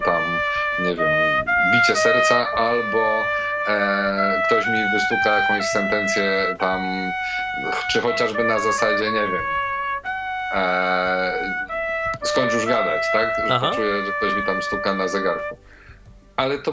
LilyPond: \new Staff \with { instrumentName = "trumpet" } { \time 4/4 \tempo 4 = 123 d''2 dis''4 f''4 | dis''4 d''2.~ | d''8 e''4 fis''4 g''4 e''8~ | e''4. fis''2~ fis''8~ |
fis''8 e''8 d''8 cis''8 d''8 cis''4.~ | cis''8 fis''2.~ fis''8 | e''4 d''4 e''2 | d''1 | }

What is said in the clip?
tam, nie wiem, bicie serca, albo e, ktoś mi wystuka jakąś sentencję tam, czy chociażby na zasadzie, nie wiem, e, skończ już gadać, tak? Że Aha. poczuję, że ktoś mi tam stuka na zegarku. Ale to